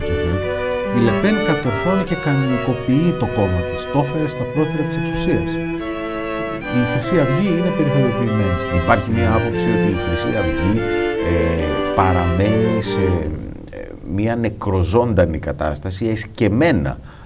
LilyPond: <<
  \new Staff \with { instrumentName = "violin" } { \time 4/4 \tempo 4 = 145 d''2~ d''8 e''8 fis''4 | e''4 fis''4 e''8 dis''4.~ | dis''2. gis''4~ | gis''2 e''2 |
g''4 e''4 d''2 | e''2 f''8 g''8 a''4 | g''2 f''4 c''4 | d''4 e''4 d''8 c''8 ais'4 | }
  \new Staff \with { instrumentName = "violin" } { \time 4/4 a'4 b'4. cis''8 d''4 | ais'8 b'8 cis''2 b'4~ | b'1~ | b'2 cis''2 |
d''4 c''4 b'2 | c''2 ais'4 a'4 | d''4 c''8 ais'8 a'2 | g'2 a'4 g'4 | }
  \new Staff \with { instrumentName = "viola" } { \time 4/4 fis'2 g'4 a'4 | g'4 fis'2.~ | fis'2. e'4~ | e'1 |
d'4 e'8 f'8 g'2~ | g'2 f'2~ | f'4 e'4 f'4 e'4 | d'4 c'4 a4 d'4 | }
  \new Staff \with { instrumentName = "cello" } { \time 4/4 d'4 b4 g4 d'4 | cis'8 b8 ais2 b4~ | b2. e4~ | e2 a2 |
b4 c'4 g2 | c'2 d'4 f4 | ais4 c'4 d'4 a4 | b4 c'4 fis4 g4 | }
>>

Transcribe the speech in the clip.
Mm-hmm. Η Λεπέν κατορθώνει και κανονικοποιεί το κόμμα της. Το έφερε στα πρώτερα της εξουσίας. Η Χρυσή Αυγή είναι περιθωριοποιημένη. Στην Υπάρχει μια άποψη ότι η Χρυσή Αυγή ε, παραμένει σε ε, μια νεκροζώντανη κατάσταση, εσκεμένα